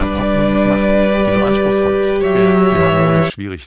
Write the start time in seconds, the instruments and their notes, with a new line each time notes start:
0.00 cello G3, viola D4, violin B4 D5
1.12 viola G4
2.20 cello F#3, violin C#5 E5
2.75 cello E3